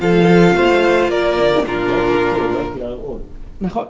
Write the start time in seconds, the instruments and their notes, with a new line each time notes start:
0.00 cello F3, viola F4, violin A4 F5
0.54 cello A3, violin C5
1.08 cello A#3, violin A#4 D5
1.65 cello A#2, viola D4, violin F4 A#4